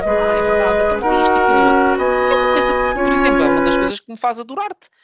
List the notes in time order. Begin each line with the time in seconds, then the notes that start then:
0.00 G#3 B4 D#5
0.06 G#4
0.99 D#4 A#4 F#5
1.05 F#4
1.48 C#4
1.97 B3 D#5 G#5
2.94 C#4 F4 C#5
3.44 B4